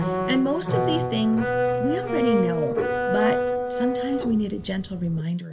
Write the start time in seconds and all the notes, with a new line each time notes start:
0.00 F#3
0.69 B2
1.39 B3
2.07 A#3
2.81 B3